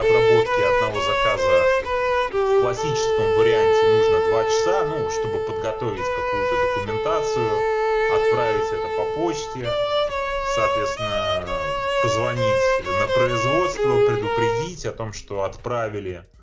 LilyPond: \new Staff \with { instrumentName = "violin" } { \time 4/4 \tempo 4 = 131 a'4 b'4 cis''4 c''4 | b'4 g'4 a'2~ | a'1~ | a'4 b'2 a'4~ |
a'1~ | a'4 d''4 cis''2 | dis''4 cis''2 c''4 | cis''8 c''8 cis''4 gis'4 ais'4 | }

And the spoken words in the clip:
обработки одного заказа в классическом варианте нужно 2 часа, ну, чтобы подготовить какую-то документацию, отправить это по почте, соответственно, позвонить на производство, предупредить о том, что отправили–